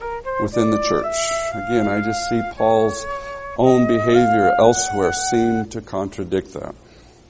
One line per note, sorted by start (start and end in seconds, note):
0.00 0.23 A#4
0.24 0.49 C5
0.52 1.03 D5
1.03 1.51 E5
1.51 2.54 F5
2.56 3.59 C#5
3.62 4.13 D#5
4.13 4.61 F5
4.61 5.63 F#5